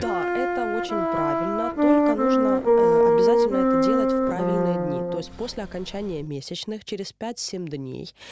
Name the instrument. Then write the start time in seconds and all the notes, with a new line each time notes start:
bassoon
0.00 F4
0.88 E4
1.75 D4
2.16 C4
2.64 A#3
3.49 C4
4.34 F3